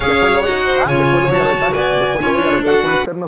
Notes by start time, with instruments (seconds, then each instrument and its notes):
0.00 double bass C#4, clarinet G#4, violin C#5 F5
0.42 double bass D#4, clarinet F#4, violin F#5
0.65 violin C5
0.85 double bass C#3, clarinet F4, violin C#5 G#5
1.28 double bass F#3, clarinet F#4, violin A5
1.73 double bass B3, violin D5 G#5
2.19 double bass C#4, clarinet F4, violin C#5
2.38 double bass D4
2.62 clarinet F#4, violin A4 F#5
2.84 violin B4